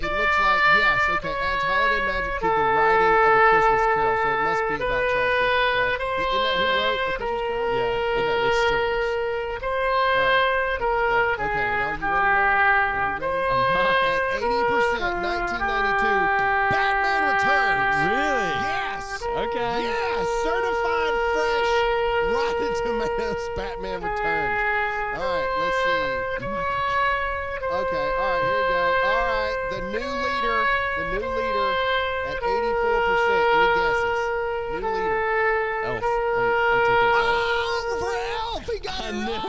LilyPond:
\new Staff \with { instrumentName = "oboe" } { \time 4/4 \tempo 4 = 50 d''4 cis''4 a'2 | b'4 c''4 ais'2 | c''4 ais'8 gis'8 g'4 c''4 | ais'8 f'8 g'2. |
ais'1 | gis'4 c''4 cis''4 c''4~ | c''4 cis''4 c''4 ais'4~ | ais'4 a'4 ais'2 | }